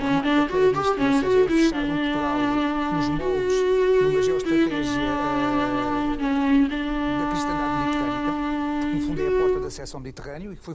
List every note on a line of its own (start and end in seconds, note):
0.00 0.23 C#4
0.23 0.48 D4
0.49 0.74 F#4
0.74 0.97 G4
0.97 1.22 C#4
1.22 1.47 F#4
1.48 1.73 E4
1.73 3.20 D4
3.20 4.44 F#4
4.45 4.69 E4
4.69 6.18 D4
6.18 6.68 C#4
6.70 9.16 D4
9.16 9.66 F#4